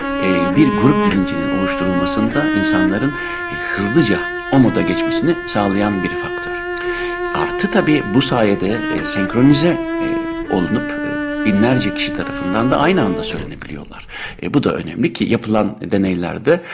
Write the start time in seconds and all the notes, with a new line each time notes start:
0.00 C#4
0.53 G#3
1.14 C#4
2.31 D#4
2.89 F4
4.65 E4
5.21 F4
8.69 D#4
9.01 D4
9.28 E4
10.46 D4
12.20 C#4
12.78 A3